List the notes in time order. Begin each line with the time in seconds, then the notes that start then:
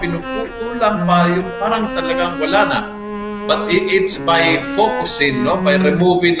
0.00 C#4
0.22 C4
0.47 A#3
0.94 F3
1.40 A#3
1.84 C4
2.30 C#4
2.74 G#3
4.17 C#3
4.60 C#4
4.83 B3
5.07 A#3
5.28 G#3
5.52 F#3